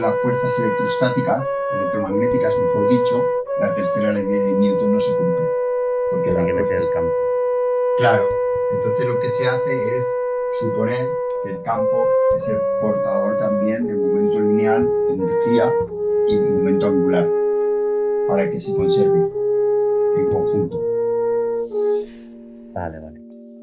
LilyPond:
\new Staff \with { instrumentName = "horn" } { \time 4/4 \tempo 4 = 87 b'2 cis''4 b'4~ | b'4 cis''4 b'2~ | b'1~ | b'1~ |
b'4 c''4 cis''2 | gis'2 ais'4 gis'4~ | gis'2. g'4 | gis'2 ais'4. gis'8 | }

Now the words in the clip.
las fuerzas electrostáticas, electromagnéticas, mejor dicho, la tercera ley de Newton no se cumple. Porque hay que meter el campo. Claro. Entonces lo que se hace es suponer que el campo es el portador también de momento lineal, energía y momento angular, para que se conserve en conjunto. Vale, vale.